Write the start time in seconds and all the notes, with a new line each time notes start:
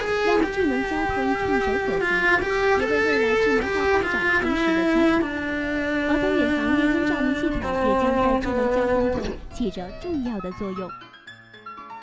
0.00 G#4
0.43 G4
2.01 F4
2.41 G4
2.80 A4
3.61 G4
4.02 F4
4.43 E4
5.21 D4
7.62 C4
8.44 B3